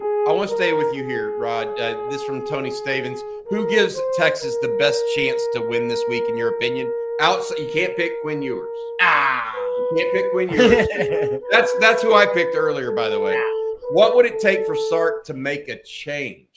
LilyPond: \new Staff \with { instrumentName = "horn" } { \time 4/4 \tempo 4 = 126 gis'4 ais'4 gis'2~ | gis'2.~ gis'16 ais'8.~ | ais'16 c''4 ais'2~ ais'8.~ | ais'1~ |
ais'1 | b'2 a'4 gis'4 | b'2. a'4~ | a'4 b'4 a'2 | }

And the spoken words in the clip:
I want to stay with you here, Rod. Uh, this from Tony Stavens. Who gives Texas the best chance to win this week, in your opinion? Outside, you can't pick Quinn Ewers. Ah, you can't pick Quinn Ewers. that's that's who I picked earlier, by the way. Ah. What would it take for Sark to make a change?